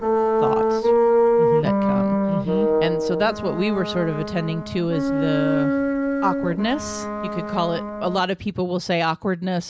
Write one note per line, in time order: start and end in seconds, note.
0.00 0.81 A3
0.81 1.63 A#3
1.63 2.44 G3
2.44 3.24 D#3
3.24 4.88 G#3
4.88 6.52 C#4
6.57 8.20 G#3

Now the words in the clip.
thoughts mm-hmm. that come. Mm-hmm. And so that's what we were sort of attending to is the awkwardness. You could call it, a lot of people will say awkwardness.